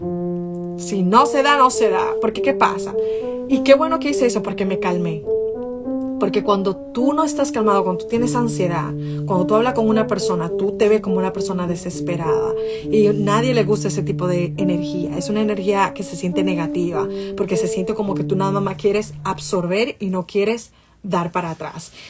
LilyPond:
\new Staff \with { instrumentName = "tuba" } { \time 4/4 \tempo 4 = 103 f2 ais4 a4 | g4 a8 b8 c'4 g4 | gis4 a8 b8 c'4 cis'4 | d'4 a4 d2 |
d'8 cis'8 b8 a8 g4 a8 g8 | fis8 d8 a4 d2~ | d4 d'4 cis'2 | d'4 g4 a4 d4 | }